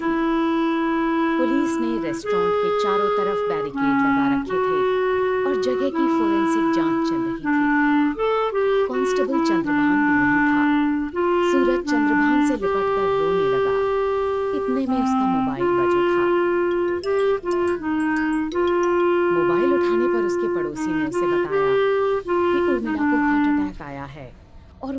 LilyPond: \new Staff \with { instrumentName = "clarinet" } { \time 4/4 \tempo 4 = 81 e'2. gis'4~ | gis'4 cis'4 fis'2 | e'2 d'4 a'8 g'8 | fis'8 e'8 d'2 f'4 |
d'4 g'2. | c'4 f'2 g'8 f'8 | dis'4 f'2. | dis'8 f'8 g'4 f'8. dis'16 d'4 | }